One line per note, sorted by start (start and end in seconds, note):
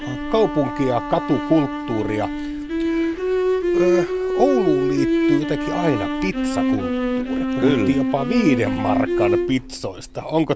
0.00 2.69 D4
2.69 3.15 E4
3.17 3.61 F#4
3.61 4.06 F4
4.06 4.96 F#4
4.96 5.41 E4
5.41 6.32 D4
6.33 6.78 C4
6.78 7.24 B3
7.25 8.15 C4
8.15 8.61 B3
8.62 9.06 C4
9.06 9.51 F4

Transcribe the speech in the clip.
Kaupunkia, katukulttuuria. Öö, Ouluun liittyy jotenkin aina pizzakulttuuri kulttuuri. Puhuttiin Kyllä. jopa viiden markan pizzoista. Onko